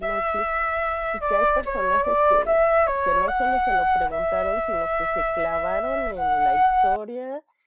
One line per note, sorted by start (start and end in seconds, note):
0.01 1.20 E5
1.20 1.61 D5
1.65 2.03 C#5
2.03 2.44 D5
2.46 2.86 E5
2.86 3.27 C#5
3.27 4.09 F#5
4.10 6.14 E5
6.15 6.96 F#5